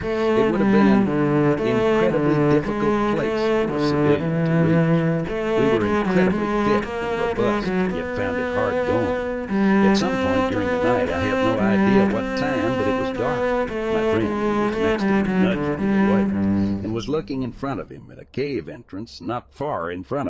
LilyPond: \new Staff \with { instrumentName = "cello" } { \time 4/4 \tempo 4 = 114 a4 g4 d4 a4 | d4 gis4 a4 d4 | e2 a4 gis8 fis8 | gis4 ais4 gis8 fis8 b4~ |
b2 g4 c'4 | b4 c'4 g4 c'4~ | c'4 b4 a4 gis4 | a8 g8 fis8 d8 g4 g,4 | }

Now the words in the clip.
It would have been an incredibly difficult place for a civilian to reach. We were incredibly fit and robust, yet found it hard going. At some point during the night, I have no idea what time, but it was dark. My friend, who was next to me, nudged me awake and was looking in front of him at a cave entrance not far in front